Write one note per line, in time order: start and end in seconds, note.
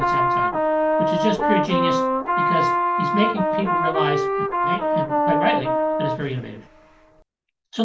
0.00 0.53 F4
0.53 1.38 D#4
1.39 1.68 D4
1.68 2.24 C4
2.27 3.36 F4
3.36 3.64 D#4
3.65 3.93 F4
3.93 4.50 G4
4.51 4.79 F4
4.80 5.08 D#4
5.08 5.63 D4
5.63 6.20 D#4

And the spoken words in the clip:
its advertisement, which is just pure genius because he's making people realize, and, quite rightly, that it's very innovative. So